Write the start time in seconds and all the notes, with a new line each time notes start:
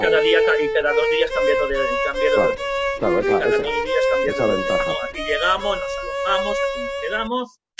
0.00 A4
0.85 A#4
1.29 C5
1.74 C#5
2.13 C5
2.57 C#5
3.02 F4
3.21 G4
3.42 G#4
3.65 A#4
3.85 C5
4.28 C#5
5.14 D#5
5.59 C#5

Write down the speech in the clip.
cada día y cada dos días cambiando de, cambiando claro, de claro, esa, cada esa, dos días cambiando esa de ventaja. ¿no? Aquí llegamos, nos alojamos, aquí nos quedamos